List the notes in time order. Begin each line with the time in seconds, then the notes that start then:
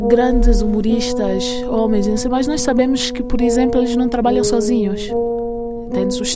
0.00 A#3
0.89 B3
3.38 A#3
4.24 G#3
5.08 A#3
5.90 B3